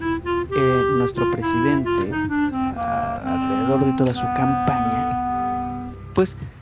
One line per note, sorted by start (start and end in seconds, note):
0.00 0.20 E4
0.23 0.46 F4
0.49 1.13 G4
1.13 1.36 F4
1.39 1.82 E4
1.82 2.05 F4
2.09 2.28 D#4
2.28 2.50 D4
2.50 2.73 C4
2.74 3.19 A#3
3.22 4.12 C4
4.12 5.94 B3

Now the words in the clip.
eh, nuestro presidente, alrededor de toda su campaña, pues